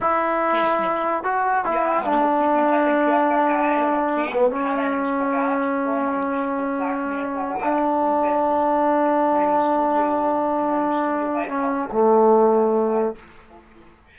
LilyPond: \new Staff \with { instrumentName = "trombone" } { \time 4/4 \tempo 4 = 146 e'2. fis'4 | e'4 d'2.~ | d'2~ d'8 b8 cis'4~ | cis'1~ |
cis'2~ cis'8 d'4.~ | d'1~ | d'1 | cis'4 a2. | }